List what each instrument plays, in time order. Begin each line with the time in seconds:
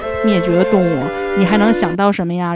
0.00 cello A3, viola A4, violin C5 E5
0.52 violin F5
0.99 cello D4, viola G4, violin B4
1.48 viola F4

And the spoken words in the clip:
灭绝的动物，你还能想到什么呀？